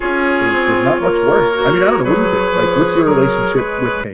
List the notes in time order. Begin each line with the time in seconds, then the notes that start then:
0.00 C#4 F4 G#4 C#5
0.52 C4
1.00 A#3 A#4
1.53 F#4
2.02 F#3 G#4 B4
2.51 F3
3.05 F#3 A#4
3.54 G#3 B4